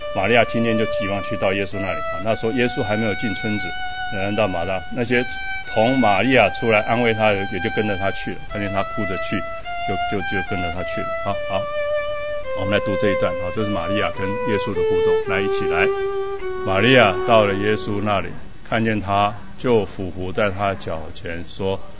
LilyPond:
\new Staff \with { instrumentName = "violin" } { \time 4/4 \tempo 4 = 106 d''2. e''4 | fis''1~ | fis''4 g''4 fis''4 g''4~ | g''2. e''4~ |
e''4 f''4 g''8 f''8 e''4 | d''2 c''2 | d''4 b'4 a'4 g'4~ | g'4 fis'2. | }